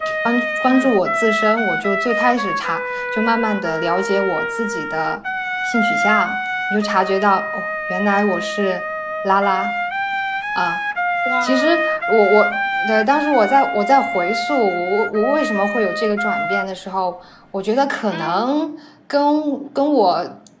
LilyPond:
\new Staff \with { instrumentName = "trumpet" } { \time 4/4 \tempo 4 = 115 dis''2 e''4 fis''8 e''8 | dis''8 cis''8 b'2 ais'4~ | ais'2 fis''4 f''4 | fis''4 dis''2.~ |
dis''2 f''4 g''4 | gis''4 f''4 dis''4 f''4 | g''4 gis''8 fis''8 f''2~ | f''4 dis''2 f''4 | }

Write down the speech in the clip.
关关注我自身，我就最开始查，就慢慢的了解我自己的性取向，我就察觉到，哦，原来我是拉拉，啊，其实我我对当时我在我在回溯我我为什么会有这个转变的时候，我觉得可能跟跟我